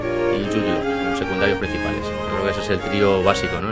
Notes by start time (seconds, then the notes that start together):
0.00 A#3 F4 A#4 C#5
0.42 C4 D#4 G#4 D#5
0.80 C#4 F5
1.22 A#3 A#4 G5
1.58 G#3 D#4 G#5
1.65 C5
2.00 G#4 D#5
2.79 C#4 C#5 F5
3.21 C4 A#4 F#5
3.41 A#3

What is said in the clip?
y Jude Law secundarios principales. Yo creo que ese es el trío básico ¿no?